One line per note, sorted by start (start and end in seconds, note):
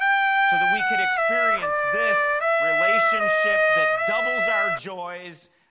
0.00 0.79 G5
0.79 1.17 F#5
1.17 1.57 E5
1.61 2.40 D5
2.40 3.19 E5
3.19 3.97 D#5
3.97 4.77 E5